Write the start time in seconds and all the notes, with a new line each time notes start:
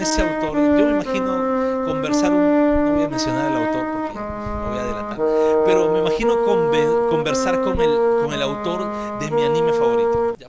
0.00 D#4
0.52 D4
1.04 C4
2.07 D4
3.10 D#4
4.14 G#3
5.16 D#3
6.20 A#3
7.27 C4
7.76 A#3
8.29 G#3
9.30 A#3